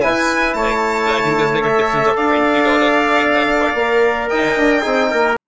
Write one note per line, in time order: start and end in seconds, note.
0.00 1.61 E4
0.00 0.53 E4
0.00 0.56 B4
0.00 0.53 G#5
0.53 2.14 A3
0.53 2.15 C#5
0.53 1.60 A5
1.61 3.75 A4
1.61 2.16 E5
2.15 3.74 D4
2.15 4.29 D5
2.15 4.28 F5
3.74 4.28 A#3
3.74 4.82 A#4
4.28 4.56 D#4
4.28 4.81 D#5
4.28 5.36 G5
4.56 4.83 D4
4.81 5.12 C4
4.81 5.35 D#4
4.81 5.08 G#4
5.10 5.37 A#3
5.10 5.37 A#4